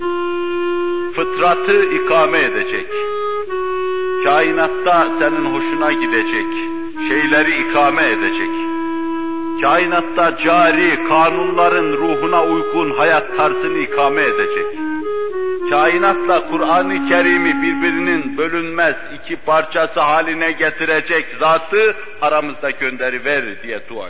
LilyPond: \new Staff \with { instrumentName = "clarinet" } { \time 4/4 \tempo 4 = 104 f'2 fis'2~ | fis'4 gis'4 fis'2~ | fis'8 e'2.~ e'8 | dis'4 e'2.~ |
e'2 dis'4 e'8 fis'8 | gis'2. fis'4 | gis'4. dis'8 gis'8 fis'8 f'4~ | f'8 dis'8 cis'2. | }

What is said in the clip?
Fıtratı ikame edecek. Kainatta senin hoşuna gidecek. Şeyleri ikame edecek. Kainatta cari kanunların ruhuna uygun hayat tarzını ikame edecek kainatla Kur'an-ı Kerim'i birbirinin bölünmez iki parçası haline getirecek zatı aramızda gönderi ver diye dua